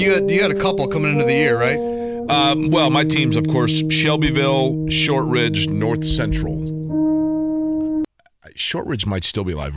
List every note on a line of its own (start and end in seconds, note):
0.00 1.12 G3
1.12 2.28 A#3
2.29 6.89 D#3
6.89 8.04 D#4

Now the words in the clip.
You had you had a couple coming into the year, right? Uh, well, my teams, of course, Shelbyville, Shortridge, North Central. Shortridge might still be alive.